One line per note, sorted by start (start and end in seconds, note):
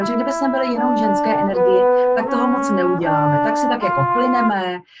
0.00 0.75 E4
0.75 1.51 D4
1.52 2.25 B3
2.25 3.01 C#4
3.02 3.78 D4
3.80 4.52 F4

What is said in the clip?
Protože kdyby jsme byli jenom ženské energii, tak toho moc neuděláme. Tak si tak jako plyneme